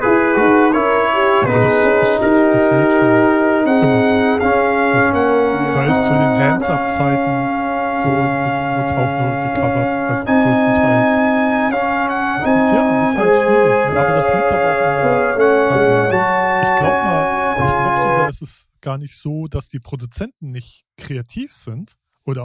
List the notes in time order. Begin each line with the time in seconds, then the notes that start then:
0.00 E4 G#4 B4
0.35 D#4 F#4
0.72 C#4 E4 A#4 C#5
1.13 G4
1.45 B3 D#4 G#4 B4
1.83 C#4
2.19 D#4 G4 A#4
3.64 C4 G#4 F#5
4.39 C#4 F5
5.13 A#3 A#4 F#5
5.82 C4 D#4 G#4
6.57 C#4 F5
8.06 C#3
9.54 C#4
10.25 C4 D#4 G#5
11.69 C#4 F5
12.09 F#5
12.40 C4 D#4 G#5
13.17 G#3 G#4 C5
13.91 C#4 C#5 F5
15.02 B3
15.35 A3 C#4 F#5
15.73 G#3
16.09 F#3 F#4 A5
16.83 C#4 G#5
17.58 C#3 F4
17.95 B4